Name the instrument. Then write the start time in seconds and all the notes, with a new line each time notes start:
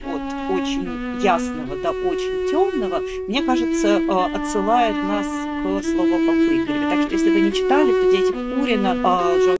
viola
0.02 C#4
0.85 B3
1.67 F#4
3.37 E4
4.17 D4
5.83 E4
6.66 D4
7.10 E4
7.51 F#4
8.33 B3
9.19 F#4